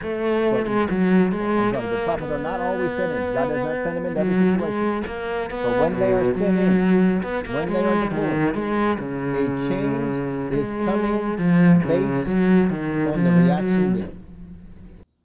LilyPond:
\new Staff \with { instrumentName = "cello" } { \time 4/4 \tempo 4 = 137 a4. gis8 fis4 gis4 | ais4 b2.~ | b4. fis4 gis4 ais8~ | ais8 b4 b,4 fis4.~ |
fis8 b8 ais8 gis4 dis4 gis8~ | gis8 cis2.~ cis8 | gis2 f4 cis4 | fis4 dis4 f4 fis4 | }